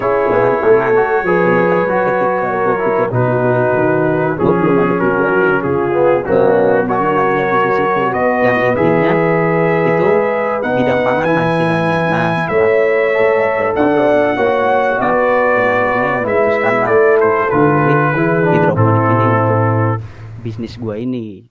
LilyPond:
<<
  \new Staff \with { instrumentName = "trumpet" } { \time 4/4 \tempo 4 = 96 cis''1~ | cis''4 b'2 gis'4 | ais'4 gis'4 fis'4 cis''4~ | cis''4 dis''4 e''2~ |
e''4 fis''4 gis''2 | e''2 fis''2 | d''2 e''4 d''8 c''8 | b'2 a'2 | }
  \new Staff \with { instrumentName = "horn" } { \time 4/4 gis'4 a'4 b'2 | ais'4 fis'2 gis'4 | fis'4 f'4 cis'4 ais'4~ | ais'4 b'2.~ |
b'1 | cis''2 d''4 cis''4 | b'2. a'4~ | a'4 gis'4 e'2 | }
  \new Staff \with { instrumentName = "trombone" } { \time 4/4 e'4. fis'8 gis'4 fis'4~ | fis'8 e'8 dis'2 cis'4~ | cis'4. b8 ais4 fis'4~ | fis'2 gis'2~ |
gis'4 dis'4 e'2~ | e'4 a'2 fis'4~ | fis'2 e'2 | f'4 e'8 d'8 c'2 | }
  \new Staff \with { instrumentName = "tuba" } { \time 4/4 cis'8 b8 a4 f4 fis4~ | fis4 b,4 dis4 f4 | fis4 cis4 fis2~ | fis4 b4 e2 |
gis4 b4 e2 | a2 d'4 ais4 | b2 gis4 a4 | d4 e4 a,2 | }
>>